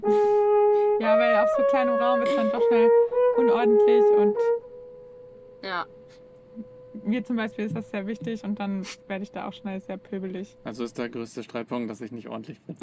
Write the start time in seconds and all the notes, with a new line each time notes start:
0.03 G#4
1.03 D#5
1.53 C#5
2.57 A#4
3.11 B4
3.34 A#4
3.59 G#4
4.35 A#4
4.60 B4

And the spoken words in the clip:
ja, weil auf so kleinem Raum wird es dann doch schnell unordentlich und Ja. mir zum Beispiel ist das sehr wichtig und dann werde ich da auch schnell sehr pöbelig. Also ist der größte Streitpunkt, dass ich nicht ordentlich bin.